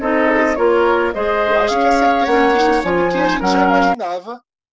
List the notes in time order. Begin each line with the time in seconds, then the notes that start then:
0.00 C4 D#4 A4 D#5
0.55 A#3 F4 A#4 C#5
1.12 G#3 G#4 C5 D#5
1.68 C#4 C#5 F5
2.25 A#3 C#4 F#5
2.55 D#4
2.83 F3 F4 G#5
3.12 D#4 C5
3.38 F#3 C#4 A#4 F#5
3.69 F5